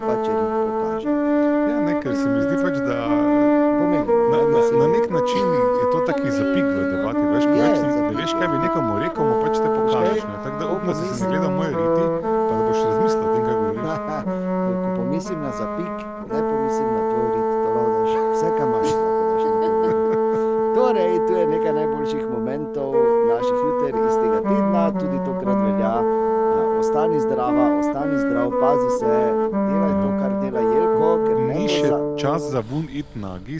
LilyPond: \new Staff \with { instrumentName = "bassoon" } { \time 4/4 \tempo 4 = 59 a4 d'4 cis'4 d'4 | ais4 b4 cis'4 d'4 | e'4 a4 gis4 fis8 e8 | a4. gis8 fis4 gis4 |
a1~ | a2~ a8 ais8 b8 a8 | g8 fis8 g8 a4. d'8 cis'8 | b8 a8 g4 a4 d4 | }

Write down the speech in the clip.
pa če rid pokaže. Ja, ne, ker se mi zdi pač, da Pomembno. na, ne, na, da se na nek način je to taki zapik v Pomembno. debati. Veš, ko Je, več ne, ne zapik veš, kaj bi nekomu rekel, mu pač te pokažeš. ne. Tako da upam, da si si pomisli- nagledal moje riti, pa da boš razmislil o tem, kaj govoriš. Ko pomislim na zapik, ne pomislim na tvoj rit, to lahko daš. Vse, kar imaš, lahko daš na to. Gor. Torej, tu je nekaj najboljših momentov naših juter iz tega tedna, tudi tokrat velja. Uh, ostani zdrava, ostani zdrav, pazi se, delaj Ja. to, kar dela Jelko, Ni še poza... čas za vun it nagi,